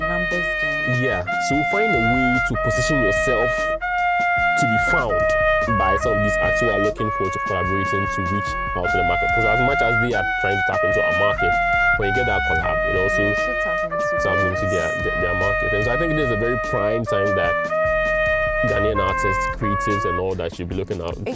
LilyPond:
\new Staff \with { instrumentName = "trumpet" } { \time 4/4 \tempo 4 = 95 dis''2 f''2 | dis''2 f''2 | dis''4 cis''8 dis''4. cis''4~ | cis''2 f''2 |
fis''4 dis''4 f''4 fis''4 | dis''2 d''4 dis''4~ | dis''2. d''4 | dis''2 c''4 cis''4 | }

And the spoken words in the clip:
numbers game. Yeah, so find a way to position yourself to be found by some of these acts who are looking forward to collaborating to reach out to the market. Because as much as they are trying to tap into our market, when you get that collab, it also, also tap into, tap into their, their their market. And so I think it is a very prime time that Ghanaian artists, creatives, and all that should be looking out. Eh,